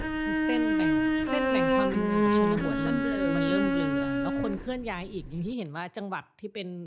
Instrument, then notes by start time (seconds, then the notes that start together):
cello
0.00 D#4
1.26 C4
1.93 G#3
2.60 C#4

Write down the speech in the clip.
คือเส้นแบ่งเส้นแบ่งความเป็นเมืองกับชนบทมันเริ่มเบลอมันเริ่มขึ้นเบลออ่าแล้วคนเคลื่อนย้ายอีกอย่างที่เห็นว่าจังหวัดที่เป็น